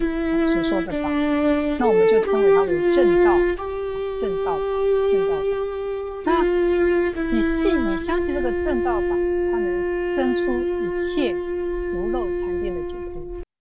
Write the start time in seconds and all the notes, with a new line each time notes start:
0.00 E4
0.90 D4
1.79 A4
2.25 G4
2.67 F4
3.57 G4
6.24 F4
7.15 E4
8.04 F4